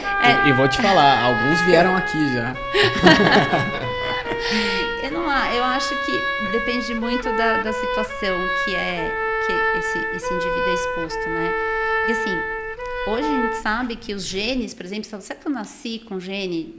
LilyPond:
\new Staff \with { instrumentName = "oboe" } { \time 4/4 \tempo 4 = 141 g'2 gis'2~ | gis'2 cis''2~ | cis''4 b'4 ais'2 | cis''1~ |
cis''8 b'8 a'4 b'4 cis''4~ | cis''4 a'2. | b'2 a'2~ | a'2 b'4 a'4 | }